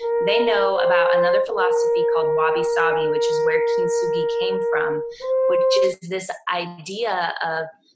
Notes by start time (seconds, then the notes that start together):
0.00 A#4
0.73 C5
1.48 A#4
5.20 C5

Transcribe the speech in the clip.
they know about another philosophy called wabi sabi, which is where kintsugi came from, which is this idea of